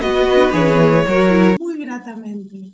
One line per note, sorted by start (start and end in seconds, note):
0.00 0.53 B3
0.00 0.52 F#4
0.00 1.04 B4
0.00 0.52 D#5
0.52 1.05 E3
0.52 1.04 G#4
0.52 1.57 C#5
1.07 1.57 F#3
1.07 1.29 F#4
1.07 1.57 A#4
1.29 1.55 E4